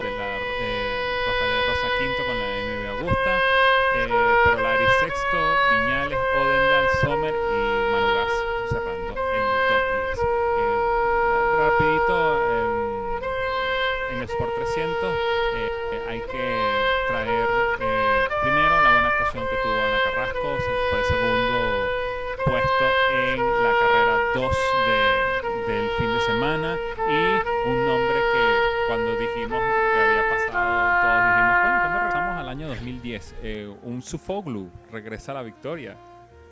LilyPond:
\new Staff \with { instrumentName = "oboe" } { \time 4/4 \tempo 4 = 59 b'2. c''4 | ais'8 c''8 cis''4 c''4 ais'4~ | ais'4 c''4 ais'2~ | ais'4 c''4 ais'2 |
c''4 ais'8 c''8 d''4 c''4 | b'2 c''4 ais'4 | c''4 ais'4. a'8 ais'4~ | ais'4 a'4 f'2 | }